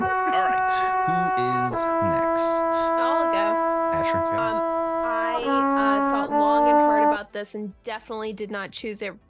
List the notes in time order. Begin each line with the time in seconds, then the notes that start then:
0.00 F#4
1.72 E4
5.42 C#4
6.29 D4